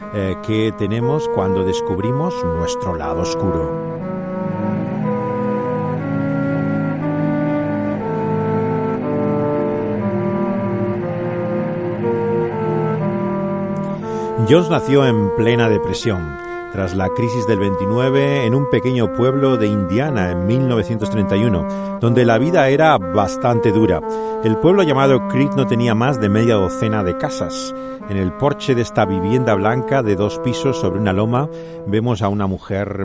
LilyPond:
\new Staff \with { instrumentName = "bassoon" } { \time 4/4 \tempo 4 = 60 gis4 ais4 b4 e4 | fis4 b4 cis'4 d'4 | a4 d4 g4 f4 | ais8 a8 g4 a4 ais4 |
f'4 b2 c'4 | f4 g4 c4 c'8 ais8 | a4 g4 c'2 | gis4 a4 e2 | }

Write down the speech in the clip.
eh, que tenemos cuando descubrimos nuestro lado oscuro. Jones nació en plena depresión tras la crisis del 29 en un pequeño pueblo de Indiana en 1931, donde la vida era bastante dura. El pueblo llamado Creed no tenía más de media docena de casas. En el porche de esta vivienda blanca de dos pisos sobre una loma vemos a una mujer